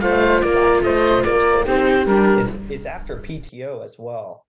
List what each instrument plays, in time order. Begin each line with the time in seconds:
0.00 cello A3, viola F4, flute C5, oboe F5
0.41 cello A#3, flute A#4, oboe D5
0.82 cello A3, flute C5, oboe D#5
1.23 cello A#3, flute A#4, oboe D5
1.64 cello C4, viola D#4, flute G4, oboe C5
2.05 cello G3, viola D4, oboe A#4